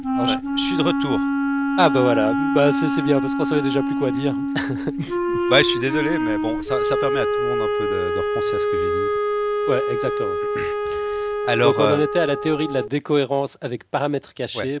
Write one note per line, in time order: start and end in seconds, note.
0.00 0.39 C4
0.42 5.07 C#4
5.07 5.84 F4
5.84 6.62 D#4
6.64 12.88 G#4